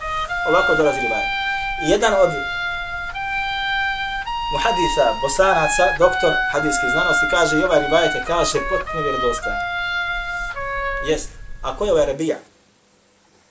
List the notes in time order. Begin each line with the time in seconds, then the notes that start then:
0.00 D#5
0.28 F5
0.83 G5
2.01 F5
3.14 G5
4.25 A#5
5.41 G#5
6.00 F#5
6.55 F5
7.70 F#5
8.25 D#5
8.54 C#5
8.85 D#5
9.42 F5
10.54 C#5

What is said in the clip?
Ovako dolazi rivajet. I jedan od muhadisa, bosanaca, doktor hadijskih znanosti, kaže, i ovaj rivajet je, kaže, potpuno vjerodostojan. Jest. A ko je ovaj rabija?